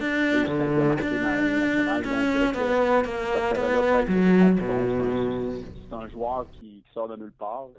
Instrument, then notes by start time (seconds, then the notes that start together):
cello
0.00 D4
0.47 D3
1.01 D4
2.04 C#4
2.54 B3
3.04 A#3
3.55 B3
4.07 F#3
4.59 B2